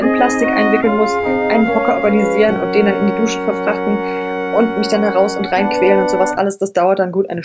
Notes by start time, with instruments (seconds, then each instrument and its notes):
0.00 tuba C4, horn D#4, trombone G#4, trumpet D#5
0.42 trombone F#4
0.82 tuba C#4, trombone F4, horn G#4, trumpet F5
1.23 tuba C4, trombone D#4
1.64 tuba A#3, trombone C#4, horn C#5
2.04 tuba G#3, horn B4
2.46 tuba F#3, horn A#4, trumpet F#5
5.53 tuba B3, trombone D4, horn B4